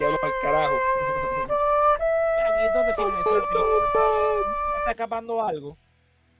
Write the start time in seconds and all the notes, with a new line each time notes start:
0.00 C5
1.48 D5
1.99 E5
2.96 D5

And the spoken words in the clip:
al carajo. Aquí es donde finaliza la película. Me está escapando algo.